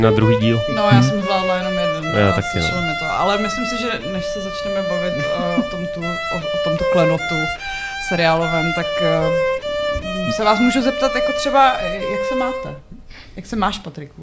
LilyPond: \new Staff \with { instrumentName = "violin" } { \time 4/4 \tempo 4 = 150 a'8 b'8 d''2 cis''4 | d''4 e''4 f''2 | e''2 d''2~ | d''2. e''4 |
d''4 c''4 f''4 g''4~ | g''4 f''4 d''4 c''4 | d''4 dis''4 f''4 d''4~ | d''4 dis''4 c''2 | }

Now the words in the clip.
na druhý díl. No, já jsem zvládla jenom jeden Já a taky, no. mi to. Ale myslím si, že než se začneme bavit uh, o, tomto, o, o tomto klenotu seriálovém, tak uh, se vás můžu zeptat, jako třeba, eh, jak se máte? Jak se máš, Patriku?